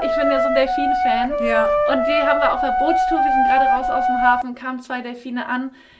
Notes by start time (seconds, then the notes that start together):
0.00 E5
0.64 F#5
1.29 D5
1.89 E5
2.53 F#5
3.15 G5
3.79 F#5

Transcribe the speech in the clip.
Ich bin ja so ein Delfin-Fan. Ja. Und die haben wir auf der Bootstour. Wir sind gerade raus aus dem Hafen, kamen zwei Delfine an,